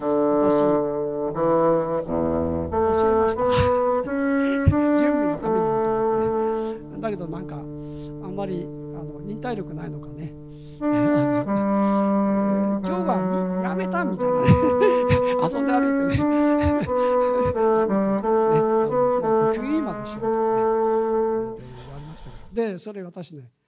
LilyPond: \new Staff \with { instrumentName = "bassoon" } { \time 4/4 \tempo 4 = 89 d2 e4 e,4 | a4 b4 cis'4 d'4 | a2 d2~ | d1 |
d'4 g2 fis4~ | fis4 b2 cis'4 | d'4 b4 a8 g8 a4 | b8 a8 gis4 a2 | }